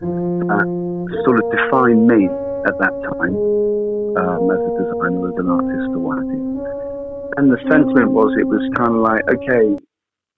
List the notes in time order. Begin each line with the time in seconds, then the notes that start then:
0.00 F3
1.12 A#3
2.18 C#4
3.28 G#3
4.33 A#3
5.45 C4
6.54 C#4
7.63 C4
8.73 C#4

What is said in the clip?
that sort of defined me at that time um, as a designer, as an artist, or what have you. And the sentiment was, it was kind of like, okay,